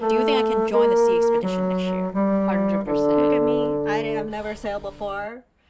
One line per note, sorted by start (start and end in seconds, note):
0.00 0.71 A3
0.71 1.41 A#3
1.41 2.12 F#3
2.13 2.84 G3
2.85 4.26 D3